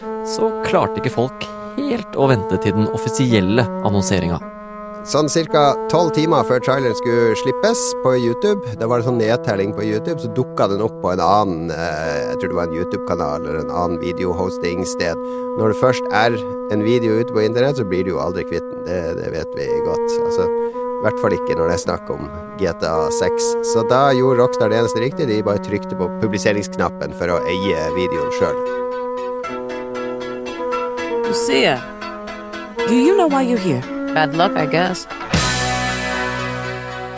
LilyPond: \new Staff \with { instrumentName = "bassoon" } { \time 4/4 \tempo 4 = 55 a4 gis4 a4 fis4 | gis4 a4 b2 | e2. b4~ | b1~ |
b2 ais4 b4 | gis4 ais4 b4 fis4~ | fis4 b2 b,4 | b8 ais8 gis4 ais8 fis8 cis'8 c'8 | }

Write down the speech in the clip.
så klarte ikke folk helt å vente til den offisielle annonseringa. Sånn cirka tolv timer før traileren skulle slippes på YouTube, det var en sånn nedtelling på YouTube, så dukka den opp på en annen, eh, jeg tror det var en YouTube-kanal eller en annen videohosting-sted. Når det først er en video ute på internett, så blir du jo aldri kvitt den, det, det vet vi godt. Altså, i hvert fall ikke når det er snakk om GTA 6. Så da gjorde Rockstar det eneste riktige, de bare trykte på publiseringsknappen for å eie videoen sjøl. Lucia, do you know why you're here? Bad luck, I guess.